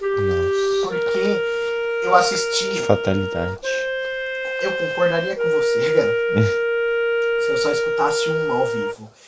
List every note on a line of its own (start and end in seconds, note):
0.00 0.88 G4
0.88 3.57 A#4
3.62 5.36 C5
5.36 8.94 A#4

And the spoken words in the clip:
Nossa. Porque eu assisti. Que fatalidade. Eu concordaria com você, cara. se eu só escutasse uma ao vivo.